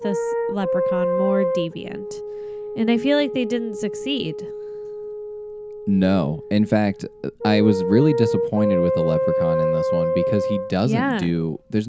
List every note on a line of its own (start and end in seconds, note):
0.00 0.57 A#4
0.59 1.70 C5
1.70 7.36 G#4
7.40 8.53 A#4
8.53 10.79 C5